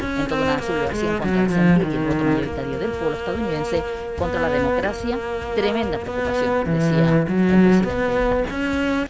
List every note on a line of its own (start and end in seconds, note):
0.00 0.29 C#4
0.29 0.59 C4
0.59 0.89 A#3
0.92 1.22 G#3
1.23 1.50 F#3
1.50 1.80 F3
1.82 2.43 D#3
2.44 4.22 A#3
4.22 4.82 B3
4.86 6.06 A#3
6.06 6.65 B3
6.65 7.26 E3
7.28 7.83 F#3
7.83 8.44 B3
8.50 9.07 C#4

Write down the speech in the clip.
en toda una sublevación contra el sentir y el voto mayoritario del pueblo estadounidense contra la democracia. Tremenda preocupación, decía el presidente canario.